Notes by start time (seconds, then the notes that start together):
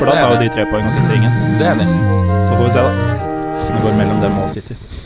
0.00 A#3 D4 A#4 F5
0.43 D#4 G5
0.91 D#3
1.39 D#4
1.60 D4
1.83 C4 C5
2.06 A#3
2.25 G#3 F5
2.51 F3 D4
2.61 C4
2.73 A#3 D4
2.95 A#2 A#4 D#5
3.06 G#4
3.17 D#3 A#3 G4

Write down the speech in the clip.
For da tar jo de tre poeng og City ingen. Det er enig. Så får vi se, da. Åssen det går mellom dem og City.